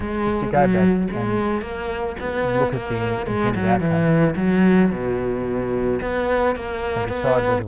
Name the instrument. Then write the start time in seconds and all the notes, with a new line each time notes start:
cello
0.00 G#3
0.53 F#3
1.11 G#3
1.61 A#3
2.20 B3
2.73 A#3
3.26 G#3
3.54 F#3
3.80 E3
4.36 F#3
4.91 B2
6.01 B3
6.55 A#3
7.08 B3